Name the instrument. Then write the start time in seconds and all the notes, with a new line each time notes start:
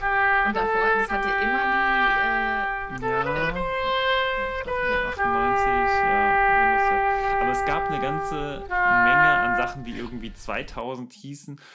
oboe
0.00 G4
0.53 A4
1.08 G4
3.01 A4
3.25 B4
3.55 C5
4.66 B4
5.17 G4
8.68 F4